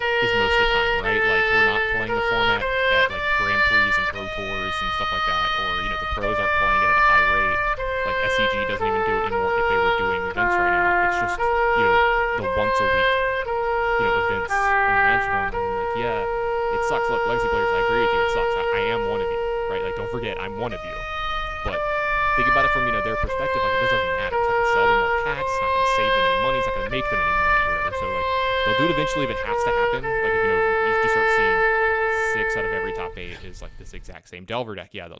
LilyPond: \new Staff \with { instrumentName = "oboe" } { \time 4/4 \tempo 4 = 58 ais'4 a'4 ais'8 c''8 d''4 | dis''2 d''4. c''8~ | c''8 a'8 ais'4 f'4 ais'4 | c''4 ais'4 g'4 ais'4~ |
ais'1 | dis''4 d''4. c''4 ais'8~ | ais'8 c''4. d''4 c''4~ | c''8 ais'8 a'2. | }